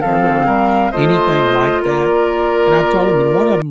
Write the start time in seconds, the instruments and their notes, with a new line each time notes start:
0.00 bassoon F3, clarinet C4, oboe A4, flute F5
0.46 bassoon G3, oboe A#4
0.91 bassoon A3, clarinet F4, oboe C5, flute D#5
1.81 bassoon A#3, oboe A#4, flute D5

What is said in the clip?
ever heard anything like that? And I told him, and one of them